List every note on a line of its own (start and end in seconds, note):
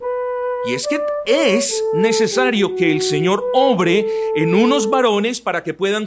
0.00 0.83 B4
0.83 1.25 D5
1.26 1.68 C#5
1.69 2.31 A4
2.31 2.52 G4
2.55 3.36 F#4
3.36 3.78 B4
3.79 5.05 A4